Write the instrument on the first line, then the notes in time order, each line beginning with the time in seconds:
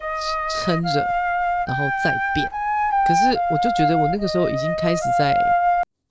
flute
0.00 D#5
0.82 F5
1.66 G5
2.52 G#5
2.91 G5
3.33 F5
4.18 D#5
5.01 F5